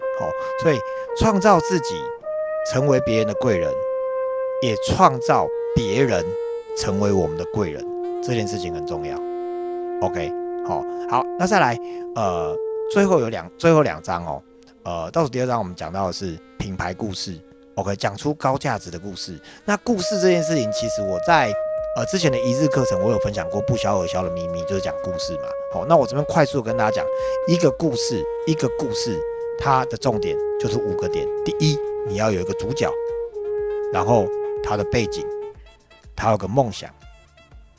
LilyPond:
\new Staff \with { instrumentName = "horn" } { \time 4/4 \tempo 4 = 54 c''4 ais'4 dis''8 d''8 c''4~ | c''8 ais'4. a'4 f'4~ | f'2. a'4 | ais'1~ |
ais'2 dis''2 | c''4 cis''2. | c''4 ais'2 gis'4~ | gis'4 ais'4 gis'2 | }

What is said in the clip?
好，所以创造自己成为别人的贵人，也创造别人成为我们的贵人，这件事情很重要。OK，好，好，那再来，呃，最后有两最后两章哦，呃，倒数第二章我们讲到的是品牌故事。OK，讲出高价值的故事。那故事这件事情，其实我在。呃，之前的一日课程我有分享过不销而销的秘密，就是讲故事嘛。好，那我这边快速跟大家讲一个故事，一个故事，它的重点就是五个点。第一，你要有一个主角，然后他的背景，他有个梦想